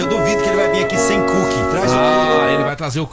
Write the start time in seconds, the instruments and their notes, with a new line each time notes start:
0.00 tuba C#4, trombone E4, horn G#4, trumpet E5
0.90 tuba A#3, trombone C#4, horn F#4
1.81 tuba B3, trombone D#4, trumpet D#5
2.26 tuba A#3, trombone C#4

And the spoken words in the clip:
Eu duvido que ele vai vir aqui sem cookie. Traz Ah, ele vai trazer o.